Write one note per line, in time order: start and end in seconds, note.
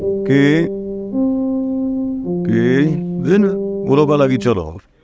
0.00 1.11 G3
1.11 2.24 C4
2.24 3.37 F3
3.37 4.50 G3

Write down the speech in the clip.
כי... כי... והנה, הוא לא בא להגיד שלום.